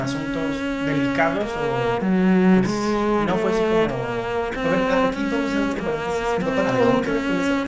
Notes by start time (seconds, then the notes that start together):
0.00 C#4
1.41 A#3
2.01 F#3
2.65 G#3
3.31 A3
3.89 A#3
4.55 C4
5.13 C#4
5.79 A#3
6.41 C4
7.05 C#4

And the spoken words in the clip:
asuntos delicados o pues no fue así como... A ver, aquí podemos hacer otro paréntesis. ¿Mi papá tuvo algo que ver con eso?